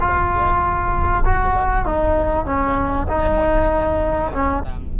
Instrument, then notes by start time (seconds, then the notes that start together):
trombone
0.00 F4
1.25 F#4
1.85 D#4
2.45 C#4
3.08 D#4
4.32 C#4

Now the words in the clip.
bagian berkontribusi dalam Hmm. mitigasi Ya, bencana. saya mau cerita dulu ya tentang